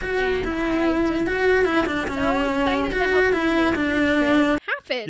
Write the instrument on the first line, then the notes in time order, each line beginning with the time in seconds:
cello
0.01 F#4
0.44 E4
1.27 F#4
1.65 E4
1.86 D4
2.07 C#4
2.91 F#4
3.32 E4
3.75 D4